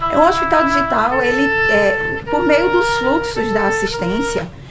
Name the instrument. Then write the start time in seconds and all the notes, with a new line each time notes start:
oboe
0.00 E4
1.10 A4
2.26 A#4
3.34 A4
3.90 A#4